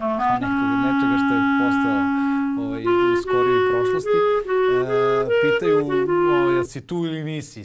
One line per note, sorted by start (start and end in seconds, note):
0.00 0.18 A3
0.18 0.38 B3
0.40 2.82 C#4
2.82 3.22 F4
3.24 4.02 F#4
4.02 4.42 G#4
4.45 4.85 F#4
4.85 5.25 G#4
5.26 5.61 A#4
5.61 5.81 G#4
5.87 6.05 F#4
6.05 6.66 F4